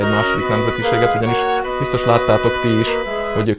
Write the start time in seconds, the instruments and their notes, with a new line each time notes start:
0.00 bassoon D#4, clarinet F#4, oboe A#4, flute D#5
0.19 bassoon C#4
0.38 bassoon B3, oboe B4
0.80 bassoon A#3, clarinet G#4, flute F5
1.02 bassoon G#3
1.21 bassoon A#3, clarinet F#4, oboe C#5, flute F#5
1.63 bassoon B3, oboe B4, flute D#5
2.84 bassoon A#3
3.04 bassoon G#3, clarinet G#4, flute E5